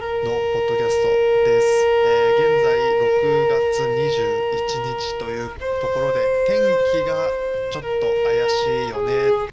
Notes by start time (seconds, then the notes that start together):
0.00 A#4
5.60 C5
7.81 A#4
8.92 G#4